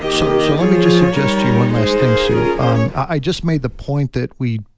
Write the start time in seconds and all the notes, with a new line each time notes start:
0.00 D#3 A#3 G4 D#5
0.58 F3 F4 G#4 C#5
1.12 G3 D#4 A#4
1.70 G#3 G#4 C5
2.02 A#3
2.30 C#4 F4 A#4
2.57 A#3 C#4 C5
2.75 C#5